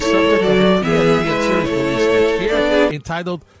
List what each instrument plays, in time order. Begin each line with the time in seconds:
0.00 cello A3, viola E4, violin A4 C#5
0.24 cello G#3
0.40 cello F#3, viola F#4, violin D5
0.82 cello E3, viola B3, violin G#4 E5
1.24 cello G#3, viola E4, violin B4
1.63 cello A3, violin C#5
1.70 violin A4
2.47 cello B3, viola D4, violin D5
2.69 violin G#4